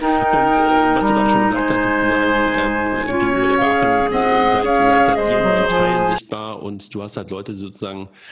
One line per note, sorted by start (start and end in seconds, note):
0.00 1.00 D#4
0.00 3.10 D#4
0.00 1.54 A#4
0.00 1.01 G5
1.00 1.52 G3
1.00 1.53 A#5
1.52 3.05 G#3
1.52 3.06 C5
1.52 3.57 G#5
3.05 4.09 C#4
3.05 3.32 F4
3.05 4.09 C#5
3.32 3.58 F#4
3.57 6.18 G#4
3.57 4.09 F5
4.11 4.62 C4
4.11 4.62 D#5
4.11 4.63 F#5
4.62 5.14 C#4
4.62 5.15 C#5
4.62 5.15 F5
5.15 5.42 G#3
5.15 6.18 C5
5.15 5.67 D#5
5.42 5.68 F#3
5.68 6.18 F3
5.68 6.18 G#5